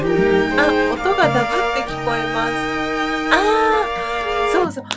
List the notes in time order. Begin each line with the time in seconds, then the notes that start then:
0.00 D#4 G4 A#4 G5
0.49 G#4 C5
0.96 A#3 A#4 D5 F5
1.86 D#4 D#5 G5
3.71 A#3 D5 F5
4.21 G#4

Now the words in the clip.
あ、音がダブって聞こえます。ああ、そうそう。